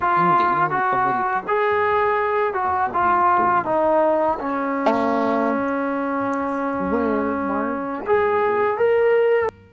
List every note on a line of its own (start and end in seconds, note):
0.00 0.70 F4
0.70 1.43 F#4
1.47 2.53 G#4
2.53 2.90 F#4
2.93 3.65 F4
3.65 4.38 D#4
4.39 8.05 C#4
8.06 8.77 G#4
8.77 9.49 A#4